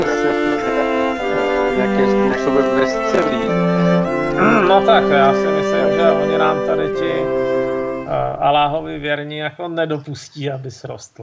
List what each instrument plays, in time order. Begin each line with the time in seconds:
0.00 cello D4, horn F4, clarinet A4, violin F5
0.59 cello C4, horn E4
1.16 cello B3, horn D4, clarinet G4
1.75 cello G3, horn B3
2.32 cello C4, horn C4, violin E5
2.90 cello A3, clarinet A4
3.47 cello F3, violin D5
4.04 cello D3, clarinet F4, violin E5
4.33 violin F5
4.61 cello G3, clarinet G4, violin D5
5.73 horn B3
6.93 cello C3, horn E4, violin C5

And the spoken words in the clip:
se ne, ne, nějakým způsobem nescelí. No tak, já si myslím, že oni nám tady ti uh, Aláhovi věrní jako nedopustí, aby srostl.